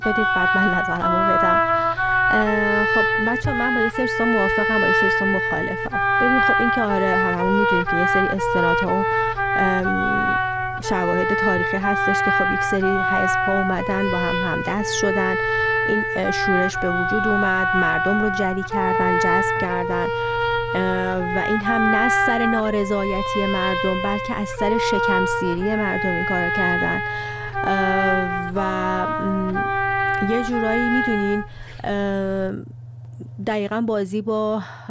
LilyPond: \new Staff \with { instrumentName = "oboe" } { \time 4/4 \tempo 4 = 61 fis'4 e'4 fis'8 a'4 gis'8 | a'2 g'4 a'8 ais'8 | g'8 ais'8 a'8 g'8 fis'4 a'4 | g'4 fis'4 b'4 a'4~ |
a'8 g'8 fis'2 a'4 | ais'4. gis'8 g'4 c''4~ | c''4 ais'4 gis'2 | g'4 dis'4 g'4 gis'4 | }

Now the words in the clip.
بدید بعد من نظرم رو بدم خب بچه من با یه سری چیزا موافقم با یه سری چیزا مخالفم. ببین خب این که آره هممون می‌دونیم که یه سری استنادها و شواهد تاریخی هستش که خب یک سری حزب ها اومدن با هم هم دست شدن. این شورش به وجود اومد مردم رو جری کردن جذب کردن. و این هم نه از سر نارضایتی مردم بلکه از سر شکمسیری مردم این کار کردن. و یه جورایی می‌دونین دقیقا بازی با